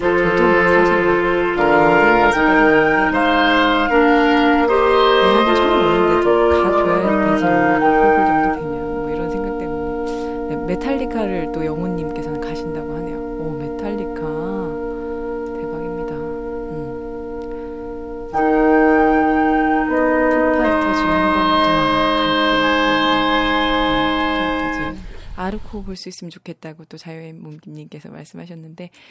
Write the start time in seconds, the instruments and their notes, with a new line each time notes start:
0.00 bassoon F3, clarinet F4, oboe A4, flute C5
1.54 bassoon D3, oboe A#4, flute F5
2.32 bassoon D#3, clarinet D#4, flute G5
3.11 bassoon G#3, oboe C5, flute F5
3.89 bassoon A#3, clarinet D4, oboe A#4
4.68 clarinet G4, oboe C5, flute D#5
5.44 bassoon A3, clarinet F4
6.24 bassoon A#3, oboe A#4, flute D5
6.62 bassoon G#3
7.00 bassoon G3, clarinet D#4, flute D#5
7.40 bassoon F3, flute F5
7.78 bassoon D#3, flute G5
8.56 bassoon A#3, clarinet D4, flute F5
18.32 bassoon D#3, clarinet D#4, flute G5
19.87 bassoon B3, flute D#5
20.63 bassoon G#3, oboe C5
22.59 flute G#5